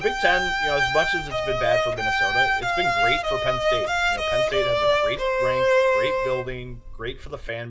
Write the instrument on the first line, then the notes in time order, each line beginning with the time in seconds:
violin
0.00 G5
1.30 D#5
1.97 G5
2.61 F5
3.23 D#5
3.87 F5
4.17 D#5
4.52 D5
5.18 C5